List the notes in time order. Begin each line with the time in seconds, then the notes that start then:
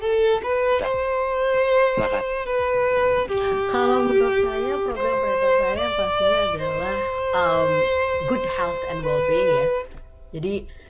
0.00 A4
0.43 B4
0.82 C5
2.45 B4
3.27 G4
4.95 C5
5.76 D5
6.58 C5
9.02 B4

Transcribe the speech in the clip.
kita? Silakan. Kalau menurut saya program prioritas saya yang pastinya adalah um, good health and well-being ya. Jadi